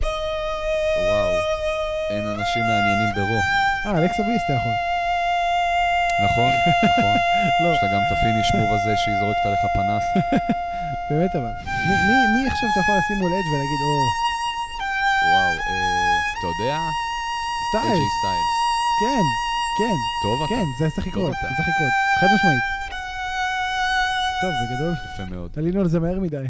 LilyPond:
\new Staff \with { instrumentName = "violin" } { \time 4/4 \tempo 4 = 76 dis''2. f''4 | g''4 f''2.~ | f''1~ | f''2~ f''8. g''4 gis''16~ |
gis''8. ais''2 g''4 gis''16~ | gis''8. ais''2.~ ais''16~ | ais''2. g''4~ | g''4 fis''2. | }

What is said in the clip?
וואו, אין אנשים מעניינים bro. אה, אלכסה בליס אתה יכול. נכון, נכון. לא. יש לה גם את ה finish move הזה שהיא זורקת עליך פנס. באמת אבל. מי עכשיו אתה יכול לשים מול אדג' ולהגיד, או... וואו, אה, אתה יודע? סטיילס. סטיילס. כן, כן. טוב אתה. כן, זה צריך לקרות, זה צריך לקרות. חד משמעית. טוב, בגדול. יפה מאוד. עלינו על זה מהר מדי.